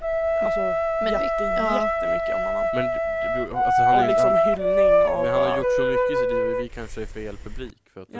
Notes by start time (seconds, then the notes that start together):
0.00 E5
3.53 F#5
4.02 E5
4.58 D5
5.09 C#5
5.61 B4